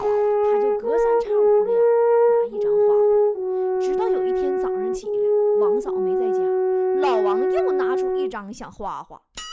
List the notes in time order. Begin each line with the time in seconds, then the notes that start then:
0.00 G#4
0.83 A#4
1.25 G#4
1.65 A#4
2.52 G#4
3.34 F#4
5.02 G#4
5.83 F#4